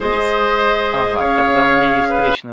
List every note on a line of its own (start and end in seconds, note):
0.00 1.19 G#3
0.00 2.35 G#4
0.00 1.18 C5
0.00 1.16 D#5
1.16 2.35 C#4
1.16 2.08 C#5
1.16 2.35 F5
2.09 2.35 B4